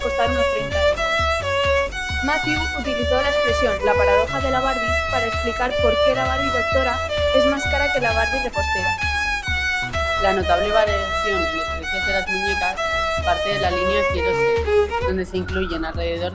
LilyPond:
\new Staff \with { instrumentName = "violin" } { \time 4/4 \tempo 4 = 127 cis''4. d''8 e''4 cis''4 | fis''2 d''2 | b'4 e''2. | d''4 e''2 d''4 |
fis''4 gis''4 a''4 gis''4 | fis''4 e''4 dis''4 e''4~ | e''4 fis''4 gis''4 e''4 | dis''4 cis''4 ais'4 gis'8 ais'16 b'16 | }